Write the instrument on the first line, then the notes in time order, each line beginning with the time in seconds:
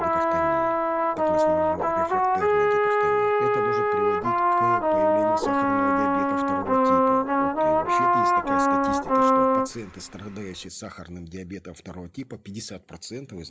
trombone
0.00 E4
1.17 D#4
1.82 E4
2.10 F#4
2.40 G#4
4.23 F4
4.81 D#4
5.44 C#4
6.66 C4
7.25 C#4
7.55 D#4
7.85 F4
8.44 C#4
9.08 C4